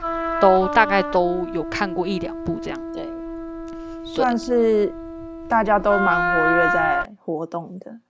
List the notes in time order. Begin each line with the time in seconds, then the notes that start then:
0.00 E4
0.59 D4
1.18 E4
5.87 F4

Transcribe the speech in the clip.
都大概都有看过一两部这样。对，算是大家都蛮活跃在活动的。